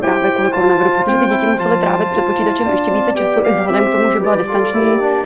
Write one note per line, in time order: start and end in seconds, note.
0.00 0.55 E4
0.00 0.51 G4
0.00 2.63 C5
0.00 0.53 G5
0.51 1.30 F4
0.51 1.06 F4
0.51 1.05 A5
1.06 1.58 C4
1.06 1.59 G5
1.30 1.56 E4
1.57 2.10 F3
1.57 3.15 F4
1.57 3.15 A5
2.14 2.36 F4
2.36 2.63 E4
2.64 2.89 D4
2.64 3.69 D5
2.89 3.14 C4
3.14 3.67 B3
3.14 4.46 G4
3.14 3.42 G5
3.44 3.67 F5
3.67 4.19 C4
3.67 4.19 C5
3.67 4.20 E5
4.19 4.72 G3
4.19 4.45 B4
4.19 5.24 D5
4.47 4.73 F4
4.47 4.74 A4
4.73 5.24 A#3
4.73 4.99 E4
4.73 5.24 G4
4.99 5.24 D4